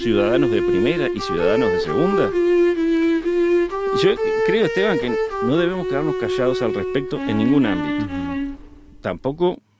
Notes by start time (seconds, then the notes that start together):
0.00 F4
1.18 G4
1.39 A4
1.87 G4
2.31 F4
2.75 E4
3.23 F4
3.70 G4
4.17 A4
4.58 A#4
5.07 A4
5.30 G4
5.55 F#4
7.14 C#4
7.61 D4
8.07 C#4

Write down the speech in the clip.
¿Ciudadanos de primera y ciudadanos de segunda? Yo creo, Esteban, que no debemos quedarnos callados al respecto en ningún ámbito. Tampoco